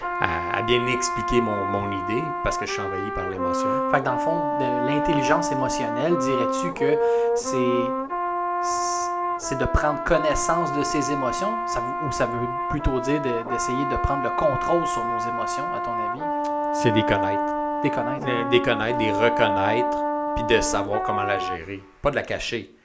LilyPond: \new Staff \with { instrumentName = "trombone" } { \time 4/4 \tempo 4 = 89 f'1 | g'4 c'4 d'2~ | d'4 c'4 ais4 c'4 | f'2 e'4 f'4~ |
f'2. e'4 | f'1 | d'2. cis'4 | d'2. fis'4 | }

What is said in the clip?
à, à bien expliquer mon, mon idée, parce que je suis envahi par l'émotion. Fait que dans le fond, l'intelligence émotionnelle, dirais-tu que c'est c'est de prendre connaissance de ses émotions, ça veut- ou ça veut plutôt dire de- d'essayer de prendre le contrôle sur nos émotions, à ton avis? C'est des connaître. Des connaître. Des des connaître, des reconnaître, puis de savoir comment la gérer. Pas de la cacher.